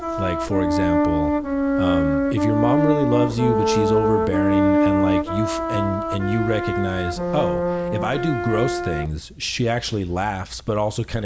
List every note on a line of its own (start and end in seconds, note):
0.00 0.48 E4
0.48 1.42 D4
1.42 2.35 C#4
2.35 3.30 D4
3.36 4.29 A3
4.29 5.24 D4
5.25 6.19 E4
6.19 7.14 F4
7.16 8.11 F3
8.11 9.06 F4